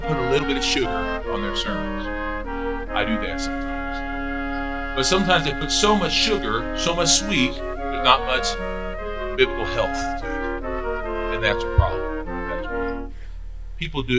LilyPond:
<<
  \new Staff \with { instrumentName = "flute" } { \time 4/4 \tempo 4 = 147 f''4 fis''4 f''8 dis''8 cis''4 | dis''8 cis''8 c''4 ais'4 dis''4 | f''1~ | f''1 |
dis''4 f''8 dis''8 cis''8 dis''8 f''4 | fis''8 f''8 dis''2 cis''4 | f''4 ais'4 dis''2 | cis''8 c''8 cis''4 c''4 ais'4 | }
  \new Staff \with { instrumentName = "oboe" } { \time 4/4 ais'2 c''4 ais'4~ | ais'4 gis'4 g'4 gis'4~ | gis'1~ | gis'1~ |
gis'2. cis''4~ | cis''2 c''4 gis'4~ | gis'4 g'4 a'8 ais'8 c''4 | ais'2 a'4 f'4 | }
  \new Staff \with { instrumentName = "clarinet" } { \time 4/4 cis'2 c'4 f'4 | dis'2 cis'4 dis'4 | cis'1~ | cis'1 |
dis'4 cis'8 dis'8 f'8 fis'8 gis'4 | ais'2 gis'8 fis'8 f'4 | cis'4 dis'8 f'8 fis'4 f'4~ | f'4 fis'8 dis'8 c'8 cis'16 dis'16 cis'4 | }
  \new Staff \with { instrumentName = "bassoon" } { \time 4/4 ais2 a4 ais8 gis8 | g4 gis4 ais4 c'4 | cis'2 cis2~ | cis2. cis'4 |
c'4 cis'4 cis4 cis'8 c'8 | ais8 gis8 fis4 gis4 cis4~ | cis4 cis'4 c'8 ais8 a4 | ais4 dis4 f4 ais,4 | }
>>